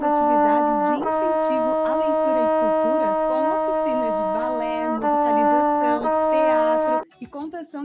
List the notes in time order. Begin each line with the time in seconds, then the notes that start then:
0.00 D4
1.03 D#4
5.00 D4
6.02 D#4